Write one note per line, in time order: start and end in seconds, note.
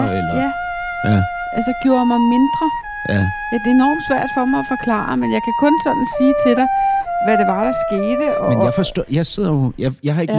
0.00 1.88 F5
1.88 2.82 A#5
2.82 5.16 G#5
5.20 6.12 A#5
6.12 6.56 D5
6.56 7.03 G5
7.04 7.51 F5
7.51 7.97 E5
7.97 8.90 D5